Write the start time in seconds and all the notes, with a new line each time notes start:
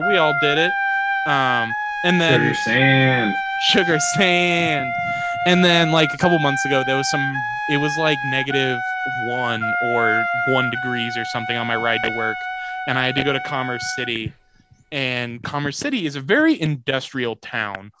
0.00 F5
0.55 G5
1.68 G#5
2.79 G5
3.91 F5
6.20 G5
7.32 G#5
8.48 F#5
9.60 F5
10.73 F#5